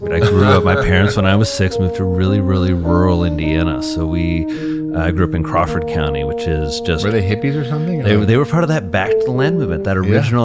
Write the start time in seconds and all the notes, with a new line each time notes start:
0.00 G#3
1.14 C#4
1.70 A#3
2.25 C4
2.84 D4
3.42 D#4
4.53 D#3
5.66 A#3
9.04 A3
9.33 G3